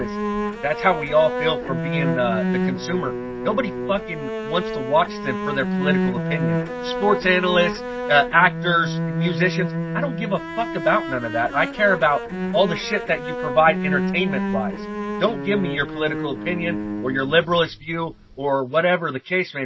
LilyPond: \new Staff \with { instrumentName = "cello" } { \time 4/4 \tempo 4 = 110 gis4 ais4 b4 e4 | fis4 b,2~ b,16 a8.~ | a4~ a16 gis4 fis4 e8.~ | e16 b4 gis4 b4 e8.~ |
e2. e'4~ | e'8 dis'8 cis'8 b8 ais8 fis8 gis8 ais8 | b4 fis4 g4 gis4 | cis4 dis4 gis,2 | }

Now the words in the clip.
Is that's how we all feel from being uh, the consumer. Nobody fucking wants to watch them for their political opinion. Sports analysts, uh, actors, musicians. I don't give a fuck about none of that. I care about all the shit that you provide entertainment wise. Don't give me your political opinion or your liberalist view or whatever the case may